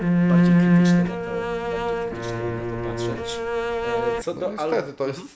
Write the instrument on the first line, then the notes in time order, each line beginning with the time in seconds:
cello
0.00 F3
1.06 A#3
2.11 A#2
3.16 A#3